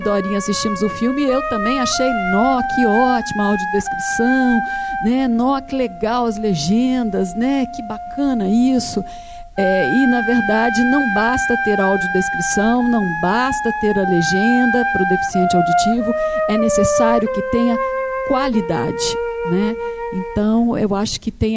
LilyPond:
\new Staff \with { instrumentName = "flute" } { \time 4/4 \tempo 4 = 94 cis''2 dis''4 f''4 | g''4 gis''4 g''2 | f''1~ | f''2. g''4~ |
g''1 | gis''2 g''2 | f''4 dis''4 d''4 c''4~ | c''4 ais'2. | }